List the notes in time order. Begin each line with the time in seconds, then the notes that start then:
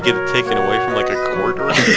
0.00 F#3 F#4 A#4 C#5
0.42 A#3 C#5 F#5
0.86 B3 D#5
1.13 B4
1.32 F#3 C#5
1.56 A#4 D#5